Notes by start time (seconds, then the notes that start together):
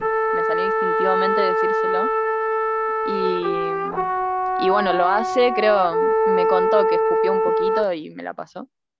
0.00 A4
3.42 G4
3.95 F#4
5.91 A4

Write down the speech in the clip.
me salió instintivamente decírselo. Y, y bueno, lo hace, creo, me contó que escupió un poquito y me la pasó.